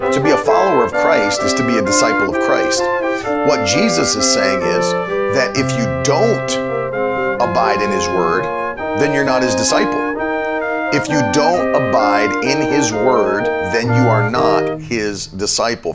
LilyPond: <<
  \new Staff \with { instrumentName = "trumpet" } { \time 4/4 \tempo 4 = 130 e''8 d''8 c''4 f''4 e''4 | f''4 g''4 a''8 g''8 f''4~ | f''4 e''4 d''2 | e''2. f''4 |
gis''2. g''4 | gis''2 g''4 f''4 | g''4 dis''4 f''4 g''4 | f''8 g''16 gis''16 g''4 f''4 dis''4 | }
  \new Staff \with { instrumentName = "horn" } { \time 4/4 g'4 a'4 d''4. c''8~ | c''8 b'8 c''2 d''4~ | d''4 c''2 b'4 | c''1~ |
c''2 cis''4 ais'4 | c''4 ais'2~ ais'8 c''8 | d''4 c''4. ais'4. | c''4 ais'4. gis'8 g'4 | }
  \new Staff \with { instrumentName = "trombone" } { \time 4/4 c'8 d'8 e'4 d'4 g'4 | f'4 g'4 f'8 g'8 a'4 | g'2 a'4 g'4~ | g'2. c'4 |
f'2. dis'4~ | dis'4 f'4 dis'2 | d'4 g'4 f'4 dis'8 d'8 | dis'2 d'4 ais4 | }
  \new Staff \with { instrumentName = "tuba" } { \time 4/4 c'8 b8 a4 b4 c'4 | d'4 e'4 f'8 e'8 d'8 c'8 | b4 c'4 f4 g4 | c2 c'8 ais8 gis8 g8 |
f8 g8 gis8 f8 ais4 dis'8 cis'8 | c'4 d'4 dis'2 | b4 c'4 d'4 dis'4 | gis4 ais4 ais,4 dis4 | }
>>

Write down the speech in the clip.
To be a follower of Christ is to be a disciple of Christ. What Jesus is saying is that if you don't abide in his word, then you're not his disciple. If you don't abide in his word, then you are not his disciple.